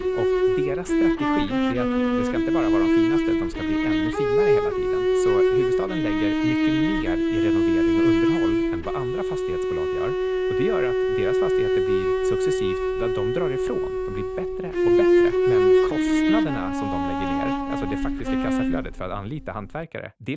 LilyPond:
\new Staff \with { instrumentName = "viola" } { \time 4/4 \tempo 4 = 102 fis'4. e'8 d'8 c'8 b4 | e'2 dis'4 gis'4 | fis'2 dis'2 | e'2. fis'4~ |
fis'1~ | fis'1~ | fis'4 f'4 fis'4 dis'4 | cis'2. c'4 | }